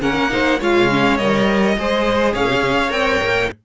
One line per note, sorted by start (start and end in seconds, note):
0.00 0.60 A#3
0.00 0.29 C#4
0.00 0.31 A#4
0.00 0.60 F#5
0.29 0.59 D#4
0.29 0.59 C5
0.59 1.18 G#3
0.59 0.89 F4
0.59 1.75 C#5
0.59 1.17 F5
0.89 1.18 C#4
1.17 1.77 G3
1.17 1.77 A#4
1.17 2.33 D#5
1.77 2.33 G#3
1.77 2.89 G#4
1.77 2.33 C5
2.33 2.91 C#4
2.33 3.50 C#5
2.33 2.91 F5
2.89 3.20 C4
2.89 3.47 A#4
2.89 3.50 G5
3.21 3.50 A#3